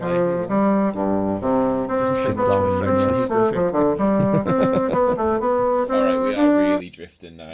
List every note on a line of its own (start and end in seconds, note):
0.00 0.47 F3
0.48 0.94 G3
0.94 1.40 G2
1.41 1.87 C3
1.87 2.34 C4
2.35 2.82 B3
2.84 3.28 C4
3.28 3.52 A3
3.54 3.72 F3
3.72 3.95 D3
3.98 4.44 G3
4.44 4.91 C4
4.92 5.15 B3
5.16 5.40 A3
5.40 5.87 B3
5.87 6.34 C4
6.35 6.80 D4